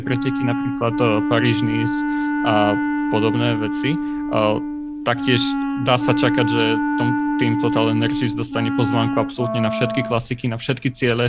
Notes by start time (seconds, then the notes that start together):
0.00 C#4
0.85 D4
5.11 C#4
5.95 D4
8.47 C#4
9.35 A3